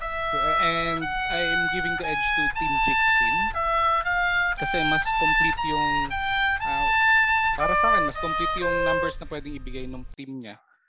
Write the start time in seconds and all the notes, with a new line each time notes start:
0.00 E5
1.00 F#5
2.02 G#5
2.55 A5
3.54 E5
4.04 F5
4.57 G5
5.05 A5
5.57 A#5
6.10 G5
6.59 A5
7.59 D5
8.14 D#5
8.60 C5